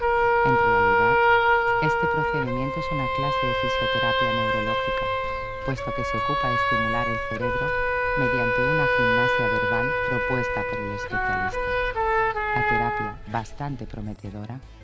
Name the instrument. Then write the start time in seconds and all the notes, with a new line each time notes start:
oboe
0.00 A#4
2.46 C5
5.76 C#5
7.40 B4
11.10 F#4
11.52 B4
11.94 A4
12.34 G#4